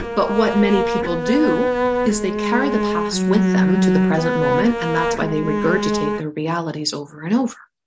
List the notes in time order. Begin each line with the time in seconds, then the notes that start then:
0.00 A#3
1.06 B3
2.09 G#3
3.11 F#3
4.15 B3
4.65 A#3
5.17 G#3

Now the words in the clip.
But what many people do is they carry the past with them to the present moment, and that's why they regurgitate their realities over and over.